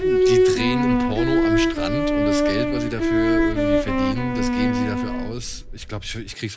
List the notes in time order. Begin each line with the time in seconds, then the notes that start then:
0.00 F#4
0.55 B3
1.16 E4
1.74 D4
2.99 E4
3.55 D4
3.85 C4
4.14 B3